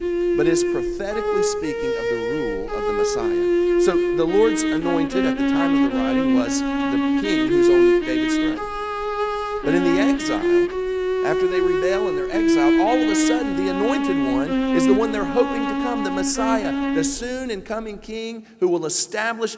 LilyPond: \new Staff \with { instrumentName = "viola" } { \time 4/4 \tempo 4 = 112 f'2 gis'4 ais'4~ | ais'4 gis'4 f'2 | dis'4 cis'8 c'8 cis'4 c'4 | cis'4. dis'8 f'4 dis'4 |
gis'2 cis'4 dis'8 f'8 | fis'2. e'4 | dis'4 cis'2 c'4 | cis'2~ cis'8 c'8 cis'4 | }